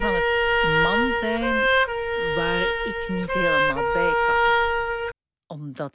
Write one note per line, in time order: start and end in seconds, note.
0.00 1.39 A#4
1.41 1.87 C5
1.87 3.27 A#4
3.28 3.75 C5
3.75 5.12 A#4